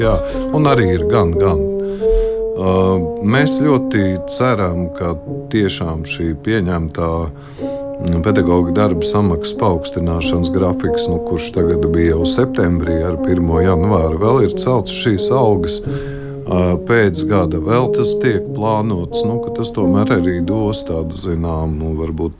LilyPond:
\new Staff \with { instrumentName = "tuba" } { \time 4/4 \tempo 4 = 91 cis'8 c'8 ais8 gis8 g4 a4 | ais4 c'4 cis'2 | cis2.~ cis8 cis'8~ | cis'8 c'4 gis4 cis'4 c'8~ |
c'8 ais4 gis4 c'4 cis'8 | c'8 ais4 gis8 fis4 gis4 | cis4 fis4 dis4 gis4 | cis4 ais4 c'4 cis'4 | }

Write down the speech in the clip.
Jā, jā, un arī ir gan, gan. Uh, mēs ļoti ceram, ka tiešām šī pieņemtā pedagoģa darba samaksas paaugstināšanas grafiks, nu, kurš tagad bija jau septembrī, ar 1. janvāru, vēl ir celts šīs algas. Pēc gada vēl tas tiek plānots, nu, ka tas tomēr arī dos tādu zināmu, varbūt